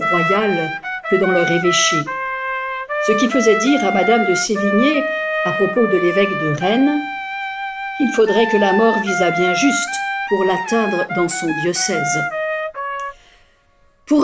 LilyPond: \new Staff \with { instrumentName = "trumpet" } { \time 4/4 \tempo 4 = 146 e''4 g''4 fis''8 e''8 fis''4 | e''4 c''2 d''4 | e''4 f''2 d''4 | dis''2 d''2 |
g''1 | a''2 f''2 | g''4 ais''4 gis''4 f''8 fis''8 | gis''8 fis''8 f''4 dis''4 cis''4 | }